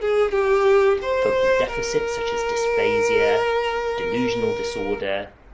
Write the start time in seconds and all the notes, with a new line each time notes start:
0.00 G#4
0.31 G4
1.01 C5
1.67 A#4